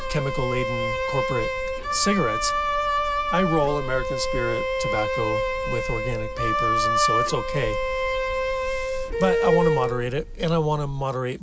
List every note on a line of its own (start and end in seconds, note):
0.00 1.82 C5
1.83 3.65 D5
3.67 6.37 C5
6.37 7.28 D5
7.29 9.10 C5
9.12 10.02 A#4